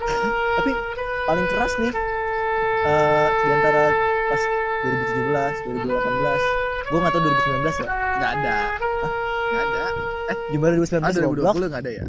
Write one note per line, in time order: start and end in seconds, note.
0.00 0.97 A#4
0.97 1.93 B4
1.93 5.86 A4
5.88 6.85 B4
6.85 7.83 C#5
7.86 8.32 F#4
8.32 8.80 G#4
8.80 10.77 A#4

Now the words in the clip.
Tapi paling keras nih eh di antara pas 2017 2018 gue nggak tahu 2019 ya. Nggak ada? Nggak ada. Eh juara 2019 ah goblok. 2020 nggak ada ya?